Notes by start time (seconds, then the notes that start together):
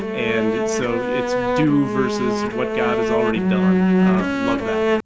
0.00 A3
0.84 B3
1.67 G#3
2.51 A3
3.35 F#3
4.20 C#4
4.59 A3